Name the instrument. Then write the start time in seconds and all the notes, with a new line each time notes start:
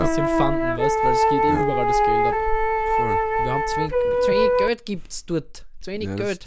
flute
0.00 E4
0.78 A4
1.55 G#4
2.32 A4
3.91 B4